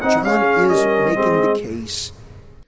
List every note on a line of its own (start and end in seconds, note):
0.00 0.23 C4
0.00 0.25 D#4
0.00 0.23 D#5
0.00 0.23 F#5
0.23 0.69 C#4
0.23 1.14 C#4
0.23 0.70 G#4
0.23 0.68 F5
0.68 1.14 G3
0.68 1.17 A#4
0.68 1.60 D#5
1.14 1.63 G#3
1.14 1.59 C4
1.14 1.63 G#4